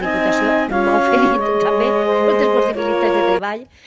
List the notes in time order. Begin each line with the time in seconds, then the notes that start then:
0.00 C4 D#4 D#5 G#5
0.69 C#4 F4 C#5 F5
1.03 F#4
1.34 G#3 G#4 D#5
2.05 C5
2.73 A#3 F4 A#4 C#5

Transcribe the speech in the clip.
Diputació m'ha oferit també moltes possibilitats de treball